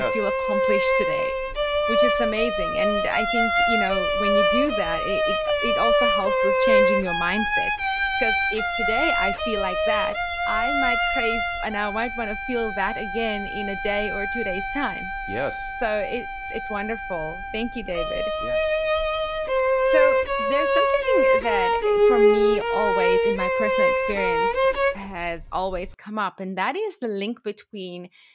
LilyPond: \new Staff \with { instrumentName = "violin" } { \time 4/4 \tempo 4 = 77 c''2 d''4 dis''4 | f''4 d''4 dis''4 d''4 | c''4 gis''4 g''4 f''4 | dis''4 f''2 g''4~ |
g''1~ | g''2. dis''4~ | dis''4 c''4 cis''4 c''8 ais'8 | gis'4 ais'4 c''4 ais'8 c''16 cis''16 | }